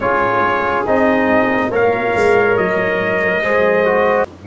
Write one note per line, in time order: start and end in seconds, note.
0.00 0.84 C#4
0.00 0.86 F4
0.00 1.70 G#4
0.00 0.85 C#5
0.86 1.71 C4
0.86 1.71 D#4
0.86 1.72 D#5
1.70 2.13 A#3
1.70 3.43 A#4
1.70 3.41 C#5
1.70 2.56 F5
2.15 2.57 G#3
2.56 3.42 F#3
2.56 4.24 D#5
3.42 4.24 G#3
3.42 3.85 G#4
3.42 4.24 C5
3.85 4.24 F#4